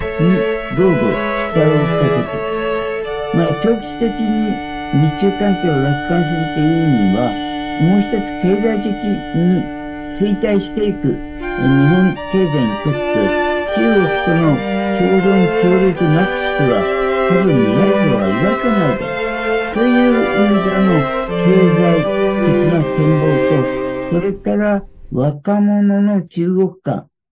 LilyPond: <<
  \new Staff \with { instrumentName = "violin" } { \time 4/4 \tempo 4 = 79 e''1 | fis''1~ | fis''1~ | fis''2. g''4 |
ais''4 a''4 g''4 f''4~ | f''4 g''4 e''4 d''4 | e''4 f''4 g''8 f''8 e''4 | d''2 c''2 | }
  \new Staff \with { instrumentName = "violin" } { \time 4/4 cis''4 b'8 cis''8 d''4 cis''4 | d''4 a'2.~ | a'1~ | a'2. f'4 |
d''1 | c''4 d''4. c''8 b'4 | c''2 d''4. c''8~ | c''4 b'4 g'2 | }
  \new Staff \with { instrumentName = "viola" } { \time 4/4 a'4 b'4 a'8 gis'8 a'4~ | a'4 d'2.~ | d'1~ | d'1~ |
d'4 f'4 g'4 ais'4 | a'4 g'2.~ | g'4 a'4 g'4. a'16 ais'16 | a'4 g'8 f'8 dis'2 | }
  \new Staff \with { instrumentName = "cello" } { \time 4/4 a4 gis4 e4 a4 | d1~ | d1~ | d1~ |
d8. g'16 d'4 ais4 g4 | a4 b4 c'4 g4 | c'8 b8 a4 b4 c'4 | f4 g4 c2 | }
>>